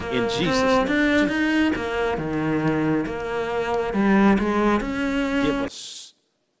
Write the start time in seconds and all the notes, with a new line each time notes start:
0.00 A#3
0.44 C4
0.87 D4
1.28 D#4
1.75 A#3
2.17 D#3
3.06 A#3
3.93 G3
4.39 G#3
4.80 C#4